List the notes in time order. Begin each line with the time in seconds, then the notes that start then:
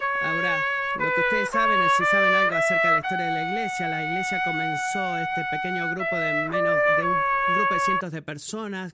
0.00 C#5
0.99 B4
1.52 C#5
2.00 D5
2.50 E5
3.03 F#5
5.98 E5
6.52 D5
7.02 C#5